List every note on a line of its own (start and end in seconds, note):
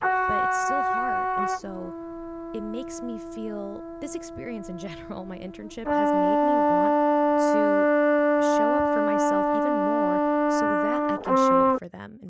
0.02 1.60 F#4
1.60 5.85 E4
5.85 11.21 D4
11.27 11.78 C4